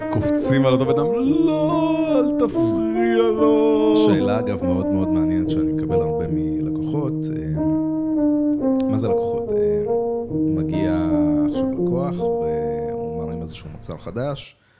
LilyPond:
\new Staff \with { instrumentName = "tuba" } { \time 4/4 \tempo 4 = 143 dis'8 d'8 c'4 ais4 dis4 | dis'4 d'4 e'4 f'4 | d'4 dis'4 b4 c'8 d'8 | dis'4 dis4 ais4 dis4~ |
dis2 dis'4. d'8~ | d'8 c'4 ais4 gis4 ais8~ | ais8 dis4 dis'4 d'4 c'8 | f4 ais2. | }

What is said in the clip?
קופצים על אותו בן אדם, לא, אל תפריע לו. שאלה אגב מאוד מאוד מעניינת שאני מקבל הרבה מלקוחות, אה, מה זה לקוחות? מגיע עכשיו לקוח והוא מרים איזשהו מוצר חדש,